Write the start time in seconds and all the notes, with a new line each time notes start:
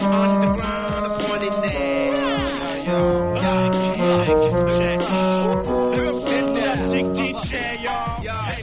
0.00 G3
0.62 G#3
1.71 C#3
2.85 F3
3.40 F#3
3.97 F3
4.25 D#3
4.50 F3
5.09 F#3
5.64 B2
6.21 C#3
6.76 F#2